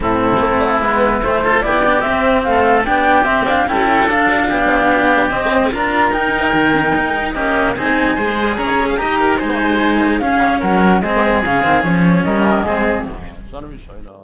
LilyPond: <<
  \new Staff \with { instrumentName = "flute" } { \time 4/4 \tempo 4 = 147 a'2 b'4 c''4 | d''4 e''4 f''4 g''4 | e''8 f''8 g''4 f''2~ | f''4 dis''4 ais''4 g''4~ |
g''2 dis''4 gis''4~ | gis''4 ais''8. gis'16 ais''4 gis''4~ | gis''4 f''4 fis''4 dis''4 | f''4 cis''4 dis''2 | }
  \new Staff \with { instrumentName = "oboe" } { \time 4/4 e'2.~ e'8 a'8 | g'2 a'4 g'4~ | g'4 a'2 g'4~ | g'2 ais'2~ |
ais'2 g'4 gis'4 | c''4 cis''8. f''16 dis''8 ais'8 c''4~ | c''4 gis'4 ais'4 gis'4~ | gis'2 ais'4 gis'4 | }
  \new Staff \with { instrumentName = "cello" } { \time 4/4 c'2 b4 a8 f'8 | e'8 d'8 c'2 d'4 | c'8 d'8 e'4 d'2~ | d'4 c'4 f'4 dis'4~ |
dis'2 ais4 dis'4 | gis'2 g'4 dis'4~ | dis'4 cis'2 c'4 | cis'8 c'8 cis'2 c'4 | }
  \new Staff \with { instrumentName = "cello" } { \time 4/4 a,4 a4 gis4 a4 | b4 c'4 a4 b4 | c'4 cis'4 d'4 b4~ | b4 c'4 d'4 dis'4 |
dis4 dis'4 cis'4 c'4 | gis4 cis'4 dis'4 gis4~ | gis4 cis'4 fis4 gis4 | cis8 dis8 f4 g4 gis4 | }
>>